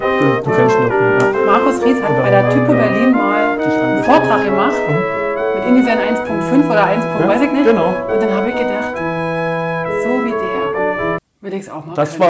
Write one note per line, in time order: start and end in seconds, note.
0.00 0.42 C4
0.00 0.22 C4
0.00 0.43 G4
0.00 0.44 D#5
0.22 0.44 A#3
0.44 0.89 F#3
0.44 0.89 A3
0.44 0.88 A4
0.44 0.68 D5
0.68 0.89 C5
0.88 1.33 G3
0.88 1.33 D4
0.88 1.55 G4
0.88 1.33 A#4
1.33 1.78 A3
1.33 1.79 C4
1.33 1.77 C5
1.58 1.99 F4
1.79 2.01 A#3
1.79 2.24 A#3
1.79 2.70 D5
1.99 2.23 D4
1.99 2.21 A#4
2.23 2.68 B3
2.23 2.45 G4
2.23 2.90 D5
2.45 2.67 G#4
2.69 3.12 C4
2.69 3.13 G4
2.69 3.13 D#5
2.90 3.13 C5
3.12 3.56 D4
3.12 3.56 F4
3.12 4.03 A#4
3.12 3.58 F5
3.56 4.01 D#4
3.56 4.46 D#4
3.56 4.02 F#5
4.02 4.48 C4
4.02 4.92 G#4
4.02 4.47 G#5
4.46 4.68 C#4
4.46 4.69 C#4
4.46 5.36 E5
4.69 4.90 B3
4.69 4.92 D#4
4.90 5.13 A3
4.90 5.81 E4
4.90 5.81 C#5
5.14 5.36 G#3
5.36 5.60 A3
5.36 6.25 F#5
5.62 5.82 F#3
5.82 6.27 B3
5.82 6.27 D#4
5.82 7.61 B4
6.25 7.15 E3
6.25 8.51 E4
6.25 8.04 G#5
7.15 7.37 E4
7.39 7.62 D#4
7.61 7.83 C#4
7.61 8.48 C#5
7.83 8.05 B3
8.07 8.52 A3
8.07 8.95 F#5
8.48 8.96 B3
8.48 8.92 D#4
8.48 10.27 B4
8.92 9.86 E3
8.92 10.71 E4
8.92 9.84 G#5
9.84 10.29 G#3
9.84 10.29 E5
10.29 10.52 A3
10.29 10.96 A4
10.29 10.73 C#5
10.54 10.75 C#4
10.73 10.97 F#3
10.73 10.97 D4
10.73 11.18 D5
10.96 11.18 E3
10.96 11.18 E4
10.96 11.18 G#4